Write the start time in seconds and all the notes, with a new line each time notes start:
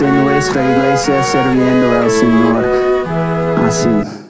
0.00 A3 F#4 C#5 F#5
0.54 G#3 G#4 B4 F5
1.03 F#3 A#4 C#5 F#5
1.53 G#3 G#4 B4 D#5
2.02 A3 E4 A4 C#5
2.31 G#4
2.54 B3 F#4 D#5
3.04 E3 G#4 E5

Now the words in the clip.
en nuestra iglesia sirviendo al Señor así.